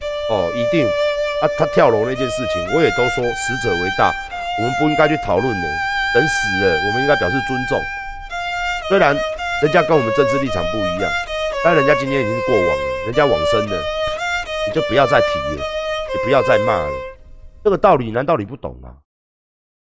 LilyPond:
\new Staff \with { instrumentName = "violin" } { \time 4/4 \tempo 4 = 112 d''1 | dis''4 f''4 g''2 | f''2 g''2~ | g''2.~ g''8 f''8~ |
f''8 dis''4 f''8 dis''8 cis''4 dis''8~ | dis''8 f''8 dis''8 cis''4 c''4.~ | c''8 d''4 dis''4 f''8 dis''8 d''8~ | d''4 dis''4 c''2 | }